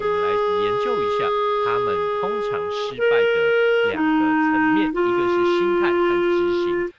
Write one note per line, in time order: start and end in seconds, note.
0.00 2.93 G#4
2.97 3.93 A#4
3.93 4.92 D#4
4.92 6.89 F4